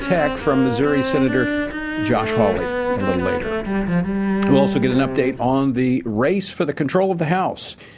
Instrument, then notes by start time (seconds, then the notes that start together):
cello
0.00 C#4
0.17 C4
0.40 A#3
0.84 C4
1.27 D4
1.71 D#4
2.14 A3
2.57 B3
3.00 C4
3.19 B3
3.43 A3
3.65 G3
3.87 F3
4.03 G3
4.92 C3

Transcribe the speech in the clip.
tech from Missouri Senator Josh Hawley a little later. We'll also get an update on the race for the control of the House.